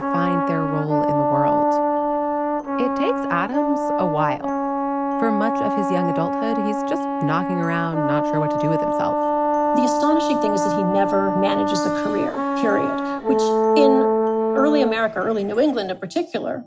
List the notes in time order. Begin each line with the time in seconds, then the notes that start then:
0.00 C#4
0.87 D4
2.64 C#4
3.51 D4
4.39 C#4
7.91 D4
12.34 C#4
13.21 A3